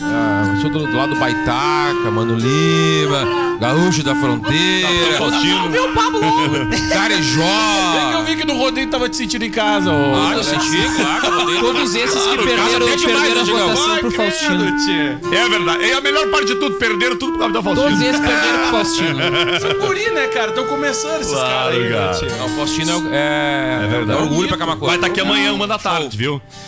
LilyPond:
\new Staff \with { instrumentName = "clarinet" } { \time 4/4 \tempo 4 = 75 d'4 dis'4 f'4 g'4 | f'8 dis'8 d'8 dis'8 f'8 d'8 dis'4~ | dis'1 | d'4 dis'4 f'4 g'8 f'8~ |
f'2 d'4 f'4 | g'4 f'8 e'8 d'4 e'4 | f'8 g'8 a'2 ais'4 | dis'2. f'8 cis'8 | }